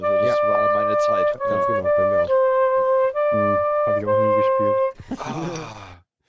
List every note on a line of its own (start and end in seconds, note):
0.00 1.34 D5
1.37 1.82 C#5
1.82 2.27 D5
2.27 3.12 C5
3.12 4.02 D5
4.04 4.94 C5